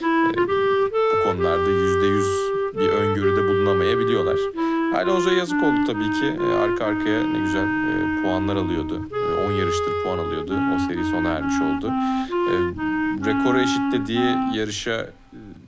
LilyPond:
\new Staff \with { instrumentName = "clarinet" } { \time 4/4 \tempo 4 = 132 e'8. f'16 g'4 a'4 g'4~ | g'2 a'4 g'4~ | g'2 e'4 f'4 | d'4 dis'4 f'4 dis'4~ |
dis'1 | gis'2. cis'4 | dis'4 cis'4 c'4 f'4 | dis'4 cis'2 c'4 | }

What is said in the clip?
e, bu konularda yüzde yüz bir öngörüde bulunamayabiliyorlar. Alonso'ya yazık oldu tabii ki. E, arka arkaya ne güzel e, puanlar alıyordu. E, 10 yarıştır puan alıyordu. O seri sona ermiş oldu. E, rekoru eşitlediği yarışa e,